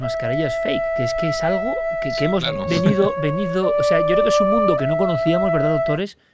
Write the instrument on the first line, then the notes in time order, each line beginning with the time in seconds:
flute
0.00 E5
2.43 C#5
3.60 D5
4.77 E5